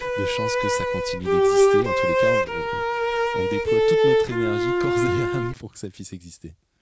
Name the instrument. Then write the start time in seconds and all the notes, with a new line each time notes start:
violin
0.00 B4
1.24 G4
1.84 C5
2.46 A#4
3.65 A4
4.30 F4